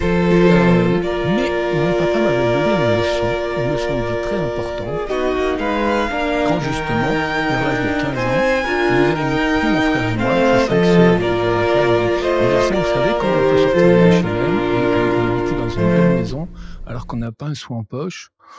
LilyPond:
<<
  \new Staff \with { instrumentName = "violin" } { \time 4/4 \tempo 4 = 118 c''2 d''2~ | d''1~ | d''2 dis''4 f''4~ | f''4 g''2. |
gis''2 g''2 | f''4 dis''4 d''2 | dis''4 d''4 c''2 | ais'2. c''4 | }
  \new Staff \with { instrumentName = "violin" } { \time 4/4 a'2 ais'2~ | ais'1~ | ais'4. gis'8 fis'4 b'4 | ais'1 |
c''4 ais'2. | c''4 a'4 ais'2 | c''4 ais'2 a'4 | f'1 | }
  \new Staff \with { instrumentName = "viola" } { \time 4/4 f'1~ | f'1~ | f'2 dis'2 | d'4 dis'2.~ |
dis'4 f'4 dis'2 | c'4 f'2.~ | f'2 g'4 f'8 dis'8 | d'2. a4 | }
  \new Staff \with { instrumentName = "cello" } { \time 4/4 f2 ais2~ | ais1~ | ais2 b8 ais8 gis4 | ais4 dis2 d'4 |
c'4 d'4 dis'2 | a4 f4 ais2 | a4 ais4 dis4 f4 | ais,2. f4 | }
>>